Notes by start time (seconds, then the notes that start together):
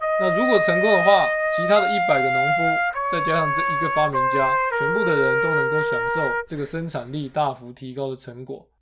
0.00 D#5
1.75 F5
2.94 C#5
4.13 C5
4.71 A#4